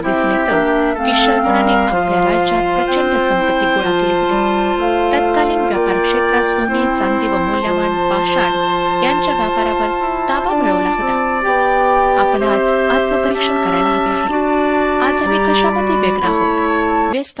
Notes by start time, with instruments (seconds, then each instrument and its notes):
0.00 bassoon C4, clarinet E4, oboe G4, flute E5
0.48 bassoon A#3, clarinet D4
0.94 bassoon A3, clarinet C4, oboe A4, flute F5
1.43 bassoon G3, oboe A#4
1.90 bassoon F3, clarinet F4, oboe C5
2.86 bassoon C4, flute G5
3.36 clarinet E4
3.82 bassoon F3, clarinet F4, flute A5
4.28 bassoon G3
4.77 bassoon A3, flute F5
5.72 bassoon A#3, oboe D5, flute G5
6.67 bassoon C4, clarinet E4, oboe C5
7.60 bassoon F3, clarinet F4, flute A5
9.52 bassoon F4
10.00 bassoon E4
10.49 bassoon D4, oboe D5
11.00 bassoon C4
11.41 bassoon B3, clarinet G4, flute G5
12.38 bassoon C4, oboe C5, flute E5
13.33 bassoon C#4, oboe E5, flute A5
14.27 bassoon D4, clarinet F#4, oboe D5
15.23 bassoon G3, clarinet G4, flute A#5
15.71 clarinet F#4, flute B5
16.20 bassoon A3, clarinet E4, oboe C#5
16.68 flute A5